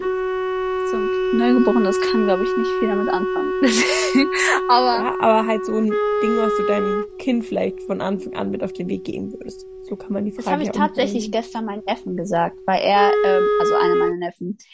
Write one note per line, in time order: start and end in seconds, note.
0.00 5.86 F#4
5.87 7.04 G#4
7.04 12.93 F#4
12.94 14.12 G#4